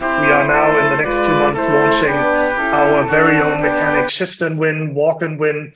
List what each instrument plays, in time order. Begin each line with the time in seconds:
0.00 cello C4, horn E4, oboe G4, flute C5
0.52 cello A3, oboe A4
1.03 cello G#3, horn F4, oboe B4, flute D5
1.53 cello A3, horn E4, oboe A4, flute C5
2.03 cello B3, horn D4, oboe G4, flute B4
2.56 cello C#4, horn E4, flute A4
3.07 horn D4, cello D4, oboe F#4
3.33 cello C4
3.59 cello B3, oboe G4, flute B4